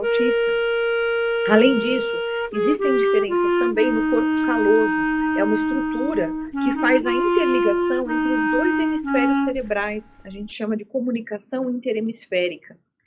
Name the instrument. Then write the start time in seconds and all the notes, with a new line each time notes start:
clarinet
0.00 A#4
2.51 G#4
2.78 G4
3.27 F4
3.73 D#4
6.52 C#4
6.74 D#4
7.02 F4
8.05 D#4
9.01 C#4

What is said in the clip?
autista. Além disso, existem diferenças também no corpo caloso. É uma estrutura que faz a interligação entre os dois hemisférios cerebrais. A gente chama de comunicação interhemisférica.